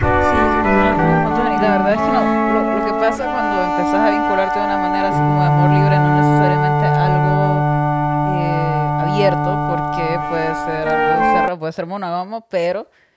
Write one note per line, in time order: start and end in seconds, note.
0.00 0.33 B3
0.00 1.90 D4
0.00 0.63 F#4
0.00 0.63 D5
0.33 0.62 A3
0.62 0.93 G3
0.62 0.95 B4
0.62 0.95 E5
0.96 1.28 E3
0.96 1.27 G4
0.96 1.11 F#5
1.11 1.26 G5
1.27 1.58 A3
1.27 10.84 A4
1.27 1.90 F#5
1.58 1.90 G3
1.90 3.18 A3
1.90 3.18 C#4
1.90 3.18 E5
3.18 11.48 D4
3.18 5.10 D4
3.18 10.84 F#5
5.11 10.20 D3
10.20 10.83 D4
10.83 11.15 A#3
10.83 11.16 A#4
10.83 11.48 G5
11.15 11.47 A3
11.15 11.48 C5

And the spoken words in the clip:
Sí, como que vas a coger un montón. Y la verdad es que no. Lo, lo, que pasa cuando empezás a vincularte de una manera así como de amor libre, no necesariamente algo eh, abierto, porque puede ser algo cerrado, puede ser monógamo, pero